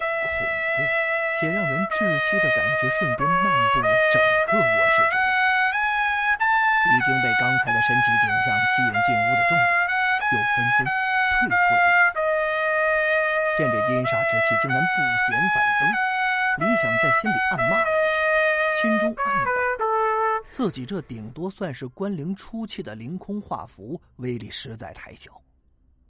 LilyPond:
\new Staff \with { instrumentName = "trumpet" } { \time 4/4 \tempo 4 = 94 e''2. dis''4~ | dis''4 cis''4 dis''4 e''4 | fis''4 gis''4 a''4 fis''4 | gis''4 fis''4 f''4. fis''8 |
gis''4 fis''4 f''4 dis''4~ | dis''2 e''4 fis''4 | gis''4 fis''4 e''4 fis''8 e''8 | dis''2 cis''8 b'8 a'4 | }